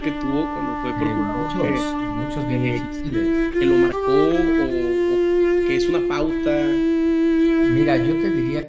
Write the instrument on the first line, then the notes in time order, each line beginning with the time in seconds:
viola
0.00 D4
3.12 E4
3.53 F4
3.92 G4
4.32 E4
4.69 F4
6.27 E4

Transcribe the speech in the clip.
que tuvo cuando fue procurador? muchos, muchos bien difíciles. Que lo marcó o, o, que es una pauta. Mira, yo te diría